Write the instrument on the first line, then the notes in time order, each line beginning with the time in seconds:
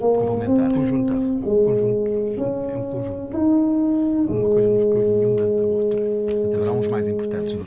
tuba
0.00 A#3
0.46 C4
1.45 G#3
2.37 C#4
3.33 D#4
4.29 G#3